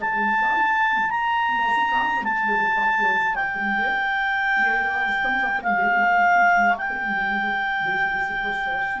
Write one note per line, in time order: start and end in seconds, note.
0.00 1.10 A5
1.10 2.23 A#5
2.23 3.34 A5
3.34 5.61 G5
5.62 6.76 F5
6.77 9.00 G5